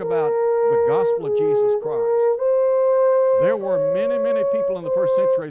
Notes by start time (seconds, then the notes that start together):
0.00 A#4
1.20 G#4
1.82 A#4
2.38 C5
3.60 C#5
4.82 C5